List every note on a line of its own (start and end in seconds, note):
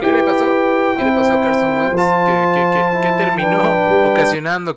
0.00 0.99 E4
0.00 0.96 G4
0.00 0.98 B4
0.00 1.96 G5
0.96 1.90 C4
0.96 1.93 E4
0.96 3.39 C5
1.90 3.84 F3
1.90 2.92 F4
1.97 3.37 A5
2.92 3.41 E4
3.37 4.35 D4
3.37 4.35 B4
3.37 4.34 G5
3.88 4.35 G3